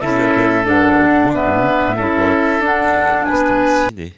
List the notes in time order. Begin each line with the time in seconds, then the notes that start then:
0.00 C#4 E4 A4 E5
0.64 D4 F#5
1.33 B3 B4 E5
1.95 C#4 E4 A4
2.59 D4 F#5
3.24 B4 G#5
3.30 B3